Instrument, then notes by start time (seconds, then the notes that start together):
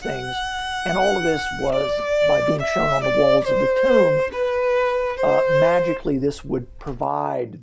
violin
0.00 F#5
1.72 D5
2.59 E5
3.01 D5
3.44 C5
4.32 B4
5.16 C5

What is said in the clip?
things. And all of this was by being shown on the walls of the tomb. Uh, magically, this would provide